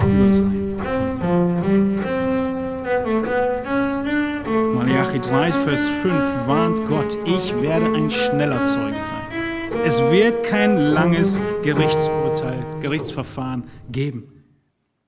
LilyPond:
\new Staff \with { instrumentName = "double bass" } { \time 4/4 \tempo 4 = 148 g2 c'4 f4 | g4 c'2 b8 a8 | b4 cis'4 d'4 a4 | fis4 b8 cis'8 d'4 cis'4 |
a4 gis4 fis8 gis8 a4 | b4 cis'4 dis'4 e'4 | ais2 b4 f8 g8 | gis4 dis2. | }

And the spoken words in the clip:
über sein von ihm. Malachi 3, Vers 5 warnt Gott, ich werde ein schneller Zeuge sein. Es wird kein langes Gerichtsurteil, Gerichtsverfahren geben.